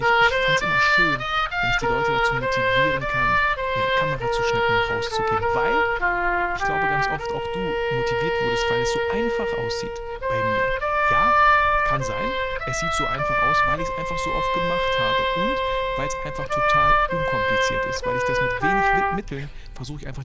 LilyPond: \new Staff \with { instrumentName = "oboe" } { \time 4/4 \tempo 4 = 100 ais'8 c''8 d''4 dis''8 f''8 ais'4 | c''4 d''4 c''4 ais'4~ | ais'8 a'8 ais'4 f'4 g'4 | ais'1~ |
ais'4 c''4 d''2 | c''4 e''4 d''4 c''4~ | c''2.~ c''8 d''8~ | d''8 c''4. b'4 g'4 | }